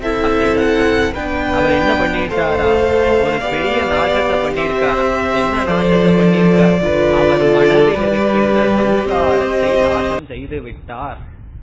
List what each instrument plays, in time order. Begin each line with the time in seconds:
0.00 cello C4, viola E4, violin A4 E5
0.57 violin F#5
1.13 cello B3, viola D4, violin B4 G5
2.27 cello A3, viola A4, violin C5 F5
3.40 cello B3, viola G4, violin D5
4.54 cello C4, violin C5 E5
5.66 cello F3, viola A4, violin D5
6.80 cello D3, viola F4, violin B4
7.39 violin A4
7.94 cello G3, viola G4, violin B4
9.04 cello C4, violin C5 D#5